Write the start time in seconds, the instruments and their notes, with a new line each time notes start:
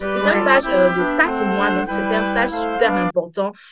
0.00 bassoon G3, clarinet G4, oboe B4, flute D5
0.30 clarinet F4, oboe A4
0.61 bassoon C4, clarinet E4, oboe G4, flute E5
0.95 bassoon B3, clarinet D4
1.22 bassoon A3, clarinet C4, oboe C5, flute F#5
1.56 clarinet D4
1.86 bassoon G3, clarinet E4, oboe B4, flute G5
2.50 bassoon A3, oboe C5, flute F5
2.79 bassoon B3, clarinet D4, oboe D5